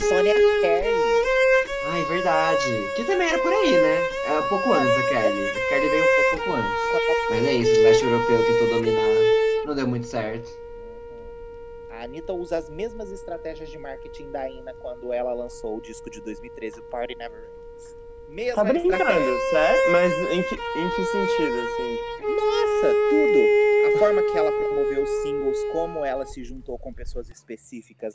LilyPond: \new Staff \with { instrumentName = "violin" } { \time 4/4 \tempo 4 = 73 gis'4 ais'8 c''8 cis''2 | c''4 cis''4.~ cis''16 c''4 ais'16~ | ais'4~ ais'16 a'8 ais'4 a'4 ais'16~ | ais'1~ |
ais'1~ | ais'2. c''4~ | c''4 ais'2 gis'4~ | gis'1 | }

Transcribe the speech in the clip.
Estônia é a Kelly. Ai, verdade. Que também era por aí, né? É um pouco antes a Kelly. A Kelly veio um pouco antes. Mas é isso, o leste europeu tentou dominar. Não deu muito certo. Uhum. A Anitta usa as mesmas estratégias de marketing da Ina quando ela lançou o disco de 2013, o Party Never Ends. Mesma Tá estratégia. brincando, sério? Mas em que, em que sentido, assim? Tipo, Nossa, tudo. A forma que ela promoveu os singles, como ela se juntou com pessoas específicas